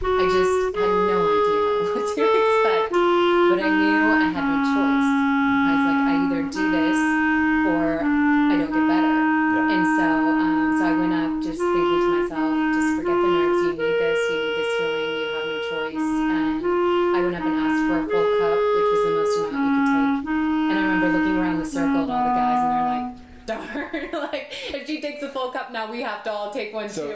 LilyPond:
\new Staff \with { instrumentName = "clarinet" } { \time 4/4 \tempo 4 = 83 fis'4 gis'2 a'4 | f'4 dis'4 cis'2~ | cis'4 dis'2 d'4 | dis'1 |
f'4 dis'4 f'4 ais'4~ | ais'2 dis'4 f'4 | dis'4 gis'2 cis'4 | dis'2 cis'8 b4. | }